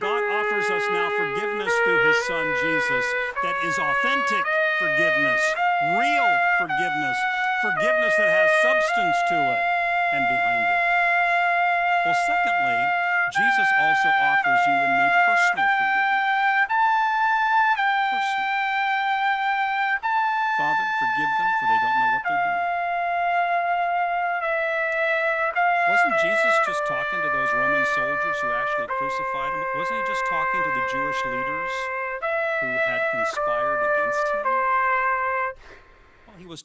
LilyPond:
\new Staff \with { instrumentName = "trumpet" } { \time 4/4 \tempo 4 = 54 gis'4. ais'8 b'4 cis''4 | dis''4 f''4 fis''4 dis''4 | f''1 | g''4 f''4 g''4 a''4 |
g''2 a''2 | f''2 e''4 f''8 e''8 | d''2 c''2~ | c''4 e''4 d''4 c''4 | }